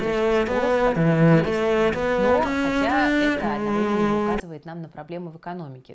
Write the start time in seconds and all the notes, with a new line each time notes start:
0.00 A3
0.47 B3
0.95 E3
1.44 A3
1.93 B3
2.43 C#4
2.90 D4
3.41 G#3